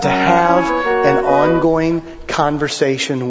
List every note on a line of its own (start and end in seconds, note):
0.00 0.42 F#3
0.00 0.41 C#4
0.00 0.42 A#4
0.00 0.41 F#5
0.41 0.63 C#4
0.41 0.83 E4
0.41 1.24 C#5
0.41 0.82 G#5
0.66 0.83 B3
0.83 1.23 A#3
0.83 1.65 F#4
0.83 1.24 F#5
1.24 1.66 B3
1.24 1.66 B4
1.24 1.65 D#5